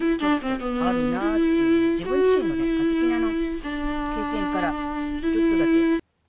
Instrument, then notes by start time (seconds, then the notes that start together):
viola
0.00 E4
0.19 D4
0.41 C4
0.59 B3
1.20 E4
2.05 F#4
2.40 E4
3.63 D4
5.23 E4